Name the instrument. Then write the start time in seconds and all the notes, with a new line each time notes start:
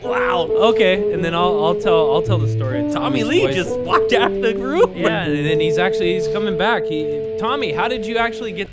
tuba
0.04 B3
0.47 A3
0.90 G#3
1.15 F#3
1.36 G#3
1.83 A3
2.25 A2
2.70 D4
3.41 C#4
3.66 B3
3.89 A3
4.10 G3
4.77 F#3
4.97 E3
5.23 D3
5.44 A3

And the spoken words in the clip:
Wow. Okay, and then I'll I'll tell I'll tell the story in Tommy Tommy's Lee voice. just walked out of the room. yeah, and then he's actually he's coming back. He Tommy, how did you actually get